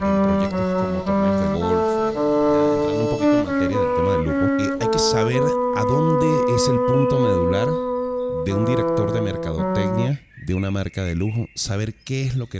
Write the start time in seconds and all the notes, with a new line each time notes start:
0.00 G3
0.50 F#3
1.05 G3
1.60 A3
2.13 D3
3.18 D4
3.45 C#4
3.70 B3
4.25 C#4
4.79 A3
5.30 B3
8.47 E3
9.56 F#3